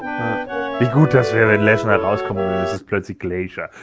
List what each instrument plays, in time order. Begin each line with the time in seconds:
0.00 tuba B3, saxophone D4, clarinet B4 G5
0.45 saxophone C#4, clarinet C#5 F#5
0.52 tuba A#3
0.72 clarinet E5
0.92 tuba B3, saxophone F#4, clarinet B4 D5
1.17 tuba A3
1.39 tuba G#3, saxophone E4, clarinet E5
1.86 tuba A3, clarinet A4 C#5
2.09 saxophone F#4
2.32 tuba A#3, saxophone G4, clarinet C#5 E5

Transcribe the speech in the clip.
Ja. Wie gut das wäre, wenn Lesnar rauskommt und dann ist es plötzlich Glacier.